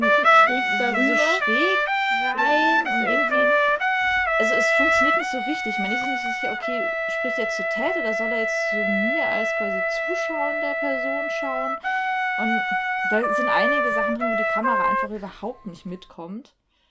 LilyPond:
\new Staff \with { instrumentName = "trumpet" } { \time 4/4 \tempo 4 = 127 d''8 e''8 fis''4 e''4 d''4 | g''4 a''4 fis''8 e''8 d''4 | fis''4 e''2 fis''4~ | fis''2 e''2~ |
e''1~ | e''1~ | e''4 fis''2. | d''2 e''4 c''4 | }